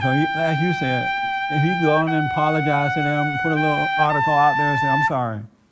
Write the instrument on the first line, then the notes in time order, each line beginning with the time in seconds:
trumpet
0.00 G5
2.06 F#5
3.56 G5
4.09 A5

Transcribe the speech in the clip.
So he, as you said, if he go on and apologize to them, put a little article out there and say, I'm sorry.